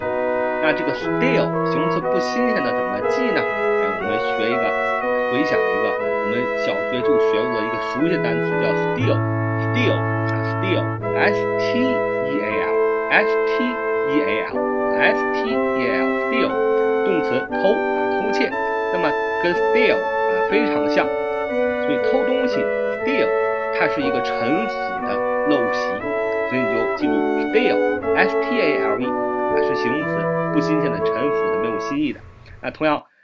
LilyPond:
<<
  \new Staff \with { instrumentName = "trumpet" } { \time 4/4 \tempo 4 = 60 b'4. cis''8 dis''4 e''4 | fis''8 e''8 dis''4 e''4 cis''4 | b'4 a'2 e''4~ | e''8 c''2 d''4 e''8~ |
e''8 fis''4 g''4 a''4.~ | a''8 fis''2 e''4. | fis''4 d''4 e''4 fis''4 | e''4 d''2 cis''4 | }
  \new Staff \with { instrumentName = "horn" } { \time 4/4 fis'4 gis'8 ais'8 b'2 | cis''4 b'2 a'4 | gis'4 e'2 b'4~ | b'8 a'2 g'4.~ |
g'8 a'4 g'4 a'4 cis''8~ | cis''8 d''2~ d''8 cis''4~ | cis''4 b'4 a'8 g'8 fis'8 gis'8 | a'8 g'8 fis'4 b'8 gis'8 a'4 | }
  \new Staff \with { instrumentName = "trombone" } { \time 4/4 dis'4 e'4 fis'4 gis'4 | fis'2 e'2~ | e'8 d'8 cis'2 e'4~ | e'2~ e'8 d'4 c'8~ |
c'4. d'4 e'4 a'8~ | a'4. b'4. a'4 | fis'2 e'4 a8 b8 | cis'4 d'4 e'2 | }
  \new Staff \with { instrumentName = "tuba" } { \time 4/4 b4 e4 b4 ais8 gis8 | ais4 b8 a8 gis4 a4 | e4 a,2 gis4~ | gis8 a2 b4 c'8~ |
c'8 a4 b4 cis'4 a8~ | a8 d'8 cis'8 b8 a8 gis8 a4 | ais4 b4 cis'4 d'4 | a4 b8 a8 e4 a4 | }
>>